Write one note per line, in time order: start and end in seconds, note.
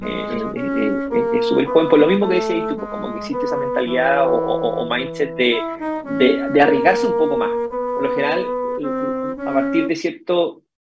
0.01 0.55 G#3
0.55 1.10 C#4
1.10 1.64 A#3
1.64 2.19 B3
2.21 2.75 A3
2.75 3.31 G#3
3.31 3.85 B3
3.85 5.50 E3
5.50 5.78 E4
5.79 6.04 D#4
6.04 6.59 C#4
6.63 7.69 A#3
7.69 8.79 B3
8.81 9.36 C4
9.36 9.89 C#4